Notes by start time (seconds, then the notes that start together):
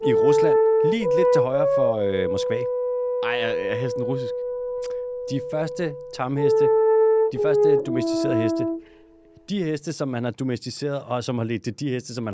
0.00 A4
1.00 B4
1.50 C#5
1.96 B4
6.35 A4
7.34 G#4
7.84 E4